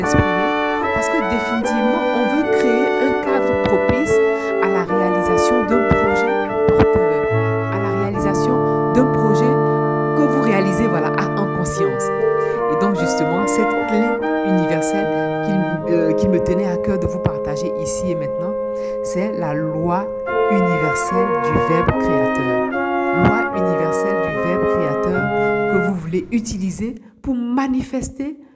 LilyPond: <<
  \new Staff \with { instrumentName = "trumpet" } { \time 4/4 \tempo 4 = 74 d''4 e''8 fis''8 g''4 fis''4 | e''2 d''4 e''8 f''16 g''16 | e''2 d''2~ | d''1 |
f''4. g''2 dis''8~ | dis''1~ | dis''4 f''4 cis''4 dis''4 | f''4 dis''2 f''4 | }
  \new Staff \with { instrumentName = "horn" } { \time 4/4 a'2 b'4 fis'4 | b'4 a'8 g'8 f'4 ais'4 | a'4. g'8 f'2~ | f'2~ f'8 ais'4.~ |
ais'2.~ ais'8 c''8~ | c''1~ | c''2 ais'4 gis'8 fis'8 | f'4 ais'4 gis'2 | }
  \new Staff \with { instrumentName = "trombone" } { \time 4/4 fis'4 e'4 d'2~ | d'4 cis'4 d'2~ | d'4 cis'4 a2~ | a2~ a8 g'4 f'8 |
dis'8 f'8 d'8 dis'2~ dis'8~ | dis'8 gis'2.~ gis'8~ | gis'4 f'2 dis'4 | cis'2 c'4 gis4 | }
  \new Staff \with { instrumentName = "tuba" } { \time 4/4 d'4 cis'4 b4 a4 | g4 a4 ais8 a8 g4 | a4 a,4 d2~ | d2~ d8 g8 a8 ais8 |
c'8 d'8 ais8 dis'4 dis4 gis8~ | gis1~ | gis4 a4 ais4 c'4 | cis'4 fis4 gis4 cis4 | }
>>